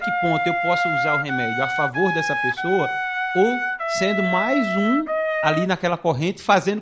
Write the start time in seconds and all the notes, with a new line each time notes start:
0.00 F5
1.27 F#5
1.92 G#5
2.56 F#5
3.78 E5
5.06 D#5